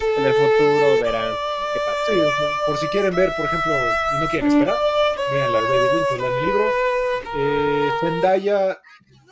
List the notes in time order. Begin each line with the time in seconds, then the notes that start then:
0.00 A4
1.04 D5
3.13 E5
4.40 D4
4.66 D5
5.16 C#5
6.18 B4
7.25 A#4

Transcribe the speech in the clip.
en el futuro verán qué pasa. Sí, por si quieren ver, por ejemplo, y no quieren esperar, vean la de David Lynch o lean el libro. Eh, Zendaya